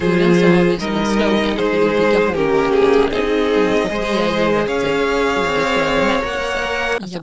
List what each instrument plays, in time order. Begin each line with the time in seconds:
0.00 cello F3, viola F4, violin G#4 C5
0.78 cello G3, viola D#4, violin A#4 D#5
1.55 cello G#3, violin G#4 C5
2.33 cello A#3, viola C#4, violin G4 A#4
2.72 violin G#4
3.09 cello C4, viola D#4, violin G#4 D#5
3.89 cello G#3, viola G#4, violin C5
4.66 cello C#4, violin C#5 F5
5.45 cello C4
6.21 cello A#3, viola A#4, violin F#5